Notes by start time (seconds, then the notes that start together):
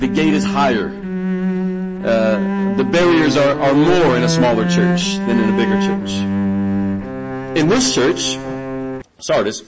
0.01 G3
1.01 F#3
2.00 G3
2.98 C3
3.51 D3
4.00 E3
4.50 F3
5.01 G3
6.00 G2
7.00 C3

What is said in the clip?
the gate is higher uh, the barriers are, are more in a smaller church than in a bigger church. In this church, Sardis,